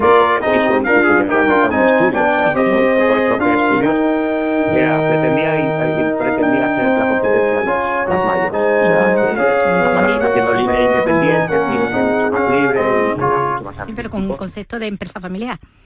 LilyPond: <<
  \new Staff \with { instrumentName = "trumpet" } { \time 4/4 \tempo 4 = 141 d''4 dis''4 f''4 g''4 | gis''4 g''4 dis''2 | f''4 g''2.~ | g''2~ g''8 f''8 g''4~ |
g''4 gis''2 ais''4 | gis''4. fis''8 f''2 | fis''4 dis''4 gis''4 fis''4~ | fis''4 f''4 dis''4 cis''4 | }
  \new Staff \with { instrumentName = "horn" } { \time 4/4 ais'4 gis'8 g'8 f'4 ais'4 | c''4 d''4 c''2 | ais'1~ | ais'1 |
c''2 cis''2 | c''2 cis''2~ | cis''4 b'2 ais'4 | gis'1 | }
  \new Staff \with { instrumentName = "trombone" } { \time 4/4 f'4 dis'4 ais'8 gis'8 g'8 f'8 | dis'4 d'4 g'4 gis'4 | f'4 dis'2.~ | dis'1~ |
dis'2 f'4 fis'4 | dis'2 gis'2 | fis'2 e'8 dis'8 cis'4 | dis'4 cis'4 c'4 f'4 | }
  \new Staff \with { instrumentName = "tuba" } { \time 4/4 ais4 c'4 d'4 dis'8 d'8 | c'4 b4 c'2 | d'4 dis'2 dis4~ | dis2 dis'4 d'4 |
c'4 gis4 cis'4 fis4 | gis2 cis'4 b4 | ais4 b4 e4 ais4 | c'4 cis'4 gis4 cis4 | }
>>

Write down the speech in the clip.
porque él quiso incluso llegar a montar un estudio, o sea, cuando hizo Zoetrope Estudios, era pretendía pretendía hacer la competencia a los a las mayos o sea que haciendo libre e independiente cine mucho más libre y mucho más sí, pero con un concepto de empresa familiar